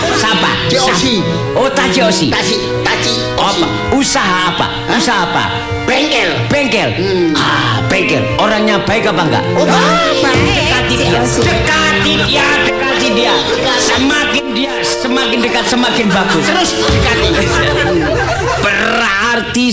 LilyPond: <<
  \new Staff \with { instrumentName = "violin" } { \time 4/4 \tempo 4 = 105 b'2 cis''2 | b'4 dis''4 f''4 fis''4 | f''1~ | f''8 g''4 f''8 dis''8 d''4 c''8~ |
c''4. ais'4 d''4.~ | d''8 dis''4 f''4 d''4 dis''8~ | dis''8 d''2.~ d''8 | e''4 cis''4 d''2 | }
  \new Staff \with { instrumentName = "violin" } { \time 4/4 gis'8 ais'8 b'2 ais'4 | fis'2 b'4 ais'4~ | ais'1~ | ais'4. c''4. ais'4~ |
ais'8 a'4 f'4 ais'4.~ | ais'4. c''4 ais'4. | a'8 ais'2.~ ais'8~ | ais'4 a'2. | }
  \new Staff \with { instrumentName = "viola" } { \time 4/4 dis'4 fis'4 gis'4 fis'8 e'8 | dis'1 | d'1~ | d'8 dis'8 d'8 c'4 d'8 f'8 g'8 |
c'8 f'8 dis'8 d'4 f'4.~ | f'8 g'4 f'2 dis'8~ | dis'8 f'2.~ f'8 | g'4 e'8 g'8 f'2 | }
  \new Staff \with { instrumentName = "cello" } { \time 4/4 gis8 fis8 e8 dis8 e8 cis8 fis4 | b,4 b4 gis4 dis4 | ais1~ | ais8 dis'4 a4 ais4 dis8~ |
dis8 f4 ais,4 ais4 a8~ | a8 g4 a4 ais4 c'8~ | c'8 ais2. a8 | g4 a4 d2 | }
>>